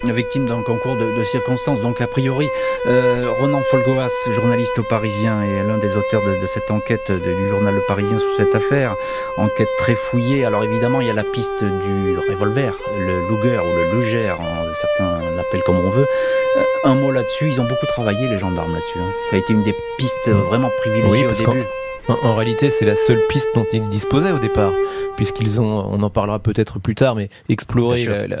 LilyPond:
\new Staff \with { instrumentName = "violin" } { \time 4/4 \tempo 4 = 75 b'2. c''8 b'8 | c''4 b'4 c''2~ | c''4 b'4 g'4 c''4~ | c''4 b'4 g'2 |
c''2 d''4 c''4~ | c''2 d''8 dis''8 ais'4~ | ais'4 c''2~ c''8 ais'8 | a'2 g'2 | }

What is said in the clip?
Victime d'un concours de, de, circonstances. Donc a priori, Ronan Folgoas, journaliste au Parisien et l'un des auteurs de, de cette enquête du journal Le Parisien sur cette affaire. Enquête très fouillée. Alors évidemment, il y a la piste du revolver, le Luger ou le Luger, certains l'appellent comme on veut. Euh, un mot là-dessus, ils ont beaucoup travaillé les gendarmes là-dessus. Hein. Ça a été une des pistes mmh. vraiment privilégiées au début. En, réalité, c'est la seule piste dont ils disposaient au départ, puisqu'ils ont, on en parlera peut-être plus tard, mais exploré